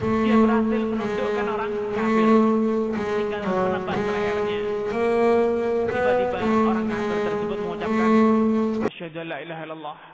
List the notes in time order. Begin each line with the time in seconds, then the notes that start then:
0.00 A3
0.99 G#3
1.97 A3
2.96 G#3
3.43 F#3
3.94 G#3
4.91 A#3
5.90 B3
6.40 A3
6.89 G#3
7.84 A3